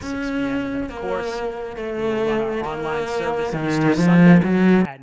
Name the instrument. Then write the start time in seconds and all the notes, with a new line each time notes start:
cello
0.02 C#4
0.89 A#3
1.76 A3
2.64 A#3
3.53 D#3
3.97 F3
4.43 F#3